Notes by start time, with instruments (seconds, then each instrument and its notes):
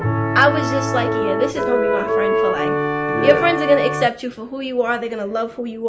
0.00 tuba A2, trombone C#4, horn E4, trumpet A4
1.03 tuba A3
1.54 tuba G#3, trombone E4, horn B4, trumpet B4
2.05 tuba A3, horn A4, trumpet C#5
2.55 tuba D3, trombone F#4, trumpet D5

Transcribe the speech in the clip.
I was just like, yeah, this is gonna be my friend for life. Your friends are gonna accept you for who you are, they're gonna love who you